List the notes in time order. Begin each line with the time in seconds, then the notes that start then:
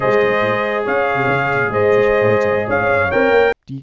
0.00 G#3 G#4 C5 D#5
0.84 C#4 C#5 F5
1.26 C#3
1.67 G#3 C5 D#5
2.66 C#4 C#5 F5
3.11 C4 A#4 G5
3.30 A#3